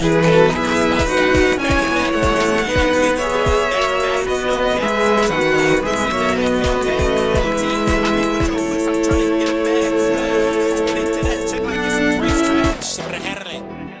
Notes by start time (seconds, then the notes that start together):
0.00 E3 E4 G#4 B4
0.25 F#4 A4
0.52 E4 G#4 B4 E5
1.05 D#4 F#4 F#5
1.57 C#4 E4 C#5 G#5
1.86 B3
2.11 A3 F#5
2.65 B3 D#4 B4
3.17 G#4 C#5 E5
3.71 A#3 F#4
4.25 B3 B4 D#5
4.78 G#3 G#4 E5
5.28 D#3 F#4 F#5
5.82 G#3 G#4 E5
6.11 A#3 F#4 C#5
6.35 B3 B4 D#5
6.89 A3
7.42 G#3 E4 E5
8.48 A3 A4 C#5
11.69 D4 F#5
12.20 C#4 E4 E5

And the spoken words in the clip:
8, 8 like I stole, send me. Back to back, we in them business going back to back. No cap, bitch, I'm playing footsies in that Hellcat. OT, I be with your bitch, I'm tryna get it back. Huh. Into that check like it's a racetrack. Ship it handle it.